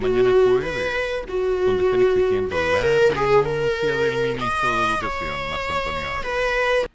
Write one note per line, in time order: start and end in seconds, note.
0.01 0.62 F#4
0.62 1.24 B4
1.28 2.51 F#4
2.51 2.82 B4
2.82 3.13 A#4
3.15 3.44 G#4
3.44 4.38 A#4
4.40 5.01 D#5
5.01 6.23 C#5
6.23 6.85 B4